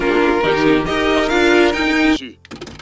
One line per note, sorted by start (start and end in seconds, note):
0.00 0.42 A#3
0.00 0.43 D4
0.00 0.43 F4
0.00 0.85 A#4
0.43 0.87 D#3
0.43 0.85 D#4
0.43 0.87 G4
0.85 1.31 D#4
0.85 1.28 G4
0.85 2.16 A#4
0.85 1.28 D#5
1.28 1.74 D4
1.28 1.73 F4
1.28 1.71 F5
1.73 2.16 D#4
1.73 2.16 G5